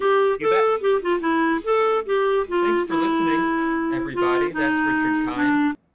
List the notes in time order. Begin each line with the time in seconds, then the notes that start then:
0.00 G4
0.40 A4
0.80 G4
1.02 F4
1.20 E4
1.63 A4
2.05 G4
2.48 F4
2.87 E4
4.13 F4
4.51 D#4
5.33 D4